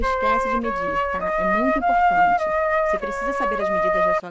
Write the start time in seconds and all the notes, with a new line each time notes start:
0.01 C5
0.62 C#5
1.19 D#5
1.80 F5
2.38 D#5
3.00 C#5
3.59 D#5